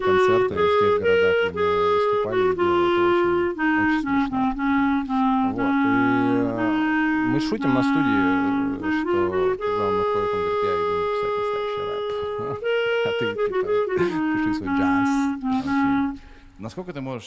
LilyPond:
\new Staff \with { instrumentName = "clarinet" } { \time 4/4 \tempo 4 = 119 fis'4 gis'4 ais'4 gis'4~ | gis'8 fis'8 f'2 dis'4 | cis'8 c'8 cis'4 c'4 cis'4~ | cis'4 dis'2 cis'4~ |
cis'4. dis'8 f'8 fis'8 gis'4~ | gis'1~ | gis'4 ais'4. gis'16 fis'16 gis'8 fis'16 f'16 | dis'4 cis'4. c'8 cis'4 | }